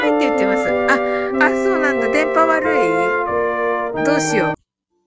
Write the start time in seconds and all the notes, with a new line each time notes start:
0.00 D4 A4 D5 F5
0.32 C4
0.66 B3 G4
1.30 C4 C5 E5
1.95 A#3
2.62 A3 F4 F5
3.25 A#3 A#4 D5
3.92 D#3 D#4 G5
4.25 D4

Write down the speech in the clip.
言ってます。あ、あ、そうなんだ。電波悪い？どうしよう。